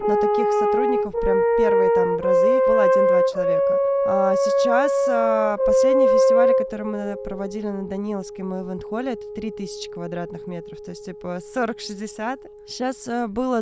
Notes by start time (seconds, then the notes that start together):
0.00 G#4
1.13 A#4
2.21 C5
3.33 C#5
5.56 C5
6.67 G#4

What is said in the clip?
но таких сотрудников прям первые там разы было один-два человека. А сейчас а, последние фестивали, которые мы проводили на Даниловском и Ивент-холле, это 3000 квадратных метров, то есть типа 40-60. Сейчас а, было,